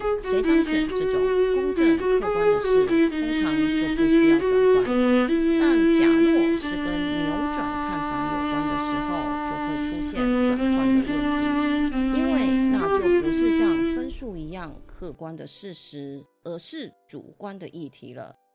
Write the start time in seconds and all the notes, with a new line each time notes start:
0.00 G#4
0.23 F#4
0.44 E4
0.66 D#4
0.89 F#4
1.76 E4
1.99 F#4
2.22 G#4
2.64 F#4
2.89 E4
3.10 D#4
3.97 E4
4.40 F#4
4.85 B3
5.28 E4
6.62 D4
10.15 B3
10.57 C4
11.07 D4
11.91 C4
12.80 G4
13.02 F4
13.23 E4